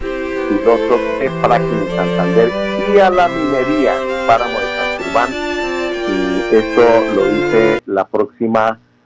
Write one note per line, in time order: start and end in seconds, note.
0.00 0.31 C4
0.00 1.23 E4
0.00 0.62 G4
0.00 1.89 C5
0.34 0.62 B3
0.62 1.25 A3
0.62 0.90 A4
0.90 1.22 B4
1.23 1.86 E3
1.23 1.86 G4
1.23 2.47 C5
1.86 2.49 F3
1.86 2.50 A4
1.86 3.11 D5
2.47 3.12 G3
2.47 5.31 G4
2.47 3.10 B4
3.11 3.76 C3
3.11 4.36 C5
3.11 4.05 E5
3.76 4.38 C4
4.09 4.37 F5
4.36 5.00 B3
4.36 4.99 D5
4.36 4.98 G5
4.98 5.31 C#4
4.98 5.31 E5
4.98 5.92 A5
5.31 5.61 D4
5.31 6.56 F4
5.31 6.56 D5
5.61 5.92 C4
5.92 6.54 A#3
5.92 7.18 G5
6.56 7.18 A3
6.56 7.18 E4
6.56 7.48 C5
7.18 7.79 D3
7.18 7.79 F4
7.18 7.79 F5
7.48 7.79 B4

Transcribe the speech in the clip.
pilotos de fracking en Santander y a la minería en el páramo de Santurbán esto lo dice la próxima